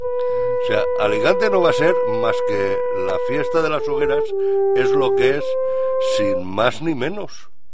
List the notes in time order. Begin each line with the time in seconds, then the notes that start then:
0.00 B4
3.76 A4
4.28 G4
5.37 C5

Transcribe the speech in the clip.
O sea, Alicante no va a ser más que la fiesta de las hogueras, es lo que es, sin más ni menos.